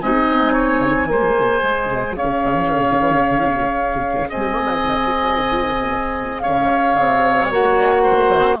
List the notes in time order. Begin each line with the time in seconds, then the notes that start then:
0.00 C4 D#4 D#5 G#5
0.52 C#5
1.07 A#3 G#4 C5
1.62 G#3
2.15 C#4 C#5 F5
4.29 C4 D#5 G#5
6.38 C#4 C#5 F5
6.98 C4
7.50 A#3 F#4 F#5
8.02 C5